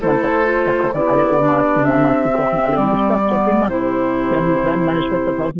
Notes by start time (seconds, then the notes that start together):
0.00 A3 E4 A4 C5
0.43 F4
0.93 B3 E4 G4 D5
1.38 D4
1.84 C4 E5
2.29 C4
2.76 G3 D5
3.24 B3
3.67 C3 E4 C5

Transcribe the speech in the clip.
man, dass da kochen alle Omas, die Mamas, die kochen alle. Und ich sag schon immer, während, während meine Schwester draußen